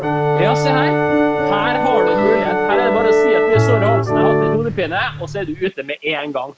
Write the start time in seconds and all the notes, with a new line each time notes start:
0.00 D3 D4 A4 F#5
1.09 D4
1.37 C#4
1.63 B3 B4
1.89 A3
2.17 G3 E5
2.44 F#3 A4 F#5
2.68 G3 B4 E5
2.97 A3 A4
3.53 A2 C#4
3.82 G4
4.04 D3 A3 F#4 D5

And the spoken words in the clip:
Ja, se her. Her har du en mulighet. Her er det bare å si at du er sår i halsen, har hatt litt hodepine, og så er du ute med en gang.